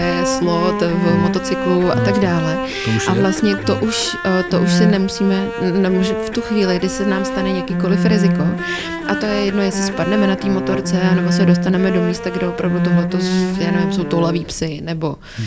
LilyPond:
\new Staff \with { instrumentName = "cello" } { \time 4/4 \tempo 4 = 133 c'4 gis4 g4 c'4 | b4 c'4 g'4 dis'8 d'8 | c'8 ais8 f'4 f4 ais4~ | ais4 a4 ais4 c'4~ |
c'4 f2 f'8 e'8 | d'8 c'8 ais8 g8 c'4 c4 | f2 a4 ais4 | f4 fis4 g4 d4 | }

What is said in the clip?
slot v hmm. motocyklu a no, tak dále. To a vlastně to, už, eh, to už si nemusíme, nemůže, v tu chvíli, kdy se nám stane jakýkoliv riziko, a to je jedno, jestli spadneme na té motorce, nebo se dostaneme do místa, kde opravdu tohle, já nevím, jsou toulaví psy, nebo hmm.